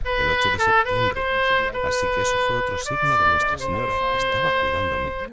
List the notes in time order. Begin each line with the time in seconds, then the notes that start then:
0.04 B4
0.57 A4
0.84 B4
1.15 C5
1.73 B4
2.85 D5
3.59 C5